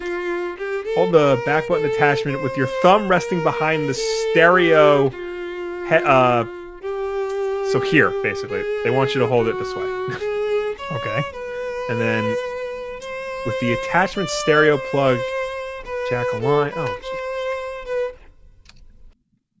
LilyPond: \new Staff \with { instrumentName = "violin" } { \time 4/4 \tempo 4 = 106 f'4 g'8 a'8 ais'4 a'4 | c''4. ais'4. a'4 | g'4 f'2. | g'2. gis'4~ |
gis'8 fis'4. gis'4 cis''4 | b'2. c''4~ | c''4 d''4 c''2 | b'4 a'8 b'8 c''4. b'8 | }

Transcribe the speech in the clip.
Hold the back button attachment with your thumb resting behind the stereo. He- uh, so here, basically, they want you to hold it this way, Okay. and then with the attachment stereo plug jack align. Oh, gee.